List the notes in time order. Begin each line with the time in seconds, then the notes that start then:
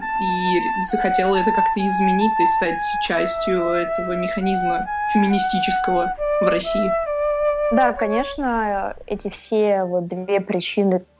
0.00 A5
0.88 F#5
1.32 A5
1.78 G#5
2.19 A5
2.64 G#5
3.12 E5
4.40 F#5
4.84 G#5
5.28 F#5
6.17 D5
6.63 E5
7.06 D5
7.95 C#5